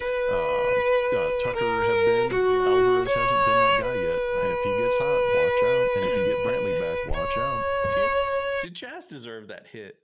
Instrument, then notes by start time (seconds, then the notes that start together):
violin
0.00 B4
1.53 A#4
2.31 F#4
3.06 C#5
3.81 B4
7.13 C#5